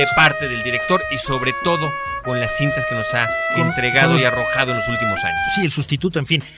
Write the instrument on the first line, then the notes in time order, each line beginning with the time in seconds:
trumpet
0.00 F5
0.24 D#5
1.25 C#5
2.23 D#5
3.20 E5
3.68 F#5
4.16 D#5
4.67 E5
5.16 G5